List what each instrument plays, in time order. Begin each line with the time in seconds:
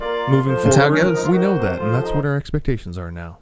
0.00 bassoon A#3, trombone F4, horn A#4, clarinet D5
0.45 bassoon F3, horn A4, clarinet C5
0.80 trombone D#4
0.88 bassoon F#3, trombone C#4, horn A#4, clarinet A#4
1.11 bassoon F3, trombone D#4
1.24 trombone F4
1.31 bassoon D#3, trombone F#4, clarinet C5
1.56 bassoon C3
1.77 bassoon F3, trombone F4, horn A4
2.04 trombone D#4